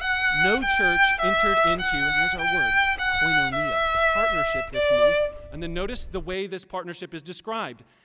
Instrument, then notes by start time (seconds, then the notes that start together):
violin
0.00 F#5
0.61 G5
1.18 E5
1.78 F#5
2.38 G5
2.98 F#5
3.52 E5
4.74 D5